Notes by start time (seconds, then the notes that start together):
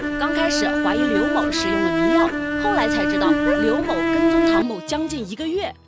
0.00 D4
1.51 E4
2.29 D4
3.86 E4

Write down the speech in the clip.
刚开始怀疑刘某使用了迷药，后来才知道刘某跟踪唐某将近一个月。